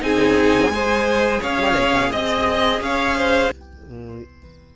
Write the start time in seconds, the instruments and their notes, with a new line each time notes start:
0.00 cello C4, viola D#4, violin G#4 G#5
0.69 cello G#3, viola G#4, violin C5
1.40 cello C#4, violin C#5 F5
2.11 cello C4, violin D#5
2.80 cello C#4, violin C#5 F5
3.17 violin C5